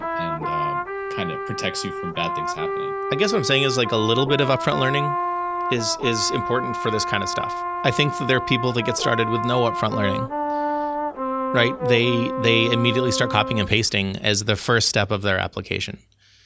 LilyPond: \new Staff \with { instrumentName = "trombone" } { \time 4/4 \tempo 4 = 140 e'4 f'4 g'2~ | g'4 f'4 g'2~ | g'4 f'4 e'4 f'4~ | f'4. e'8 f'2~ |
f'1~ | f'8 e'8 f'2 c'4 | d'2 c'4. b8 | c'1 | }